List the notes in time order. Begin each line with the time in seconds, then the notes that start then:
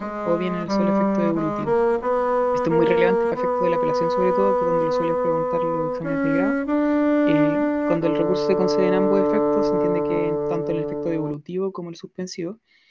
0.00 G#3
0.67 G3
1.35 G#3
1.65 A#3
2.01 B3
2.69 A#3
3.34 B3
6.03 C#4
6.66 D4
8.00 D3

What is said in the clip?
o bien en el solo efecto devolutivo. Esto es muy relevante para efectos de la apelación, sobre todo, que es donde lo suelen preguntar los exámenes de grado. Eh, cuando el recurso se concede en ambos efectos, se entiende que tanto en el efecto devolutivo como el suspensivo.